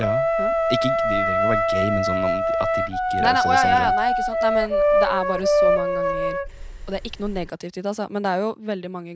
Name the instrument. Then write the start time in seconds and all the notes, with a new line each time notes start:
flute
0.00 E5
2.89 F#5
4.30 E5
4.69 D5
5.04 C#5
5.42 D5
5.75 C#5